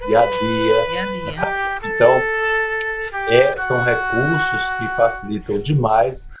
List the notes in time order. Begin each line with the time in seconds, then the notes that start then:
0.00 B4
1.36 G4
1.82 A4
3.12 G4
3.56 F#4